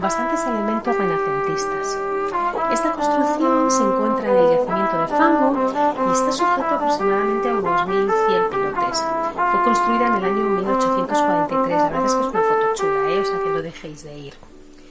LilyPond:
\new Staff \with { instrumentName = "trombone" } { \time 4/4 \tempo 4 = 141 e'2 g'2~ | g'4. f'8 e'4 d'4 | c'2 b4 e'4 | d'4 c'8 d'8 c'4 f'8 e'8 |
d'8 g'4. f'8 g'8 a'4 | g'8 f'8 e'4 f'2 | g'4 c'4 d'4 c'8 d'8 | c'4 a'4 g'2 | }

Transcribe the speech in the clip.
bastantes elementos renacentistas. Esta construcción se encuentra en el yacimiento de Fango y está sujeta aproximadamente a unos 1.100 pilotes. Fue construida en el año 1843. La verdad es que es una foto chula, ¿eh? o sea que lo dejéis de ir.